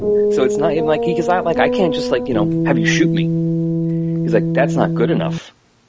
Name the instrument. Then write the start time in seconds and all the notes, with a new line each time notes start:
tuba
0.00 G#3
0.76 A#3
1.53 B3
2.31 E3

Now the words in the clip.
So it's not even like he's not like I can't just like you know have you shoot me. He's like that's not good enough.